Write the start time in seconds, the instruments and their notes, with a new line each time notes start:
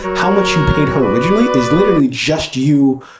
0.00 bassoon F#3, clarinet F#4, oboe A#4, flute C#5
1.00 bassoon B3, oboe B4, flute D5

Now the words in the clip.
How much you paid her originally is literally just you